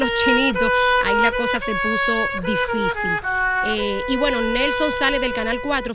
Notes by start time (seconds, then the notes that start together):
0.00 A#4
0.54 B4
1.05 A#4
1.31 B4
1.60 C#5
2.43 B4
2.67 A#4
2.95 G#4
3.22 F#4
3.77 B4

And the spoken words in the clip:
los chinitos, ahí la cosa se puso difícil. Eh, y bueno, Nelson sale del Canal 4